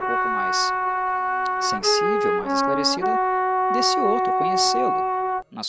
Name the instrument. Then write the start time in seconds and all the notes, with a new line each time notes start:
trombone
0.00 F#4
1.82 G#4
2.44 C#4
3.01 F#4